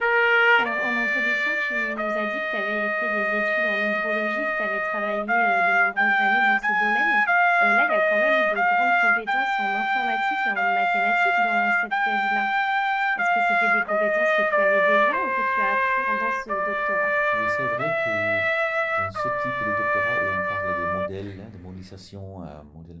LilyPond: \new Staff \with { instrumentName = "trumpet" } { \time 4/4 \tempo 4 = 91 ais'4 d''2 dis''4~ | dis''1 | f''4 g''4 gis''4 f''4 | dis''4 f''4 g''2 |
f''2 g''2 | f''4 dis''4 d''4 c''4~ | c''4 d''2 e''4~ | e''4 d''2. | }